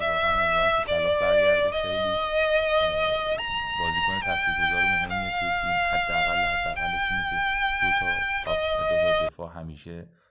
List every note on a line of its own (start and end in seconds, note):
0.00 0.85 E5
0.87 1.71 D5
1.71 3.38 D#5
3.38 4.21 A#5
4.21 5.06 G5
5.09 6.75 F5
6.75 8.44 G5
8.46 9.29 D#5